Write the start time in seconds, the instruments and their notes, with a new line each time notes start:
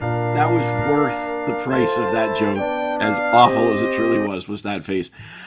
0.00 tuba A#2, trombone D4, horn A#4, trumpet F5
0.86 tuba A#3
1.69 tuba A3, trombone F4, horn C5, trumpet A5
2.14 trombone E4
2.55 tuba B3, trombone D4, horn D5, trumpet G5
3.02 trumpet F5
3.42 tuba C4, trombone G4, horn C5, trumpet D#5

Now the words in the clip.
that was worth the price of that joke. As awful as it truly was, was that face.